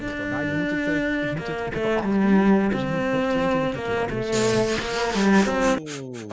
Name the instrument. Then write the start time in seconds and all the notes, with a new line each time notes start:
cello
0.00 D4
1.37 A#3
1.73 A3
2.03 G3
2.73 C4
3.74 A#3
4.09 A3
4.80 A#3
5.14 G3
5.45 C4